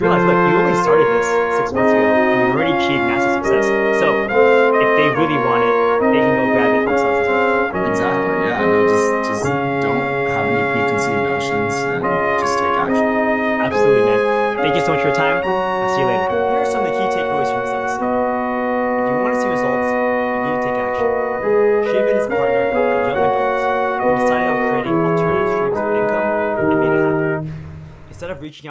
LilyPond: <<
  \new Staff \with { instrumentName = "trumpet" } { \time 4/4 \tempo 4 = 70 c''4 cis''4 dis''4 f''4 | dis''4 f''8 dis''8 cis''4 dis''4 | f''4 dis''2 f''4~ | f''2 dis''8 cis''8 dis''4 |
gis''4 f''4 ais''4 fis''4~ | fis''4 dis''2.~ | dis''2 f''4 fis''4 | dis''4 cis''4 b'4 ais'4 | }
  \new Staff \with { instrumentName = "horn" } { \time 4/4 a'4 ais'4 gis'8 fis'8 f'4 | ais'4 c''4 ais'4. gis'8~ | gis'4 ais'4 gis'2~ | gis'1 |
c''4 cis''2.~ | cis''4 b'2.~ | b'4. dis''8 cis''2 | b'8 ais'8 gis'2 g'4 | }
  \new Staff \with { instrumentName = "trombone" } { \time 4/4 f'2 dis'4 cis'4~ | cis'4 c'4 f'4 dis'4 | cis'8 c'8 cis'4 c'4 cis'4~ | cis'2 f'4 dis'4 |
gis'2 fis'2~ | fis'1~ | fis'4 gis'8 b'8 ais'8 gis'8 fis'4~ | fis'4 e'4 dis'2 | }
  \new Staff \with { instrumentName = "tuba" } { \time 4/4 f4 ais4 c'4 cis'4 | g4 a4 ais4 c'4 | cis'4 fis4 gis4 cis4~ | cis2 cis'4 c'4 |
gis4 cis'4 fis4 ais4~ | ais4 b2.~ | b8 ais8 gis4 cis'8 b8 ais4 | b4 e8 fis8 gis4 dis4 | }
>>